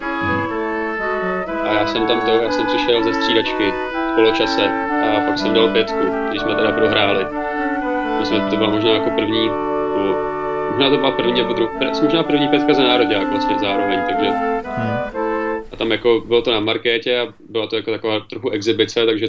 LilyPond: <<
  \new Staff \with { instrumentName = "flute" } { \time 4/4 \tempo 4 = 123 cis''2 dis''4 e''4 | fis''4 gis''4 a''2 | g''2 fis''4 e''4~ | e''4 d''2 fis''4~ |
fis''4 e''2 d''4~ | d''1 | e''4 fis''2 a''4 | f''2 e''8 d''8 c''4 | }
  \new Staff \with { instrumentName = "oboe" } { \time 4/4 gis'4 a'2 b'4 | cis''4 b'4 a'4 b'4~ | b'4 a'2 b'4 | a'8 g'8 fis'2 a'4 |
b'2 a'2~ | a'1~ | a'1 | gis'4 a'4 b'4 a'4 | }
  \new Staff \with { instrumentName = "clarinet" } { \time 4/4 e'2 fis'4 e'4~ | e'4 d'4 e'4 fis'4 | e'2 d'2 | cis'4 a2 d'4~ |
d'2 cis'4 fis'4~ | fis'1 | cis'4 d'2.~ | d'4 c'4 b4 e'4 | }
  \new Staff \with { instrumentName = "bassoon" } { \time 4/4 cis'8 b8 a4 gis8 fis8 gis4 | a4 b4 cis'4 dis'4 | e'4 cis'4 d'4 g4 | a4 d2 d'8 cis'8 |
b8 a8 g4 a4 d4~ | d2. fis4 | a4 d'2 c'4 | b4 a4 gis4 a4 | }
>>